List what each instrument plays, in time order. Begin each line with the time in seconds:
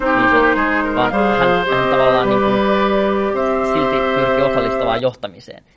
0.00 bassoon C4, clarinet D#4, oboe G4, flute C5
0.30 bassoon A#3
0.55 bassoon G#3, oboe G#4
0.84 oboe A#4
1.09 bassoon G3, clarinet G#4, oboe C5, flute F5
1.37 bassoon F3
1.65 bassoon C4, clarinet G4, flute D#5
2.21 bassoon G3, oboe B4, flute D5
3.32 bassoon C4, oboe C5, flute E5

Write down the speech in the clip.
niin sanotusti, vaan hän, hän tavallaan niin kuin silti pyrki osallistavaan johtamiseen.